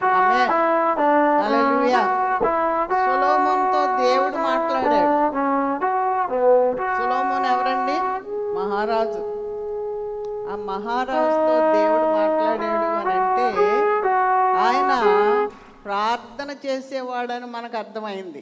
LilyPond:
\new Staff \with { instrumentName = "trombone" } { \time 4/4 \tempo 4 = 124 fis'4 e'4 d'4 cis'4 | fis'4 e'4 fis'2~ | fis'4 e'4 d'4 cis'4 | fis'4 b4 fis'2~ |
fis'4 gis'2.~ | gis'2. dis'4~ | dis'2 e'4 fis'4 | gis'4 fis'2 gis'4 | }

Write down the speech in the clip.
ఆమెన్. హల్లెలూయా. సొలోమోన్తో దేవుడు మాట్లాడాడు. సొలోమోన్ ఎవరండి? మహారాజు. ఆ మహారాజుతో దేవుడు మాట్లాడాడు అని అంటే ఆయన ప్రార్థన చేసేవాడని మనకు అర్థమైంది.